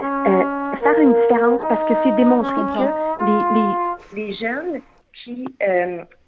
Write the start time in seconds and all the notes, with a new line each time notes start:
0.00 C#4
0.79 A#3
1.62 D#4
2.40 C#4
2.80 D#4
3.19 F4